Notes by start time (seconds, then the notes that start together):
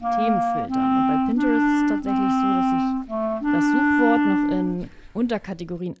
0.00 A#3
0.67 C4
1.34 D4
2.01 C4
3.07 A3
3.41 D4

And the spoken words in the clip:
Themen filtern. Und bei Pinterest ist es tatsächlich so, dass ich das Suchwort noch in Unterkategorien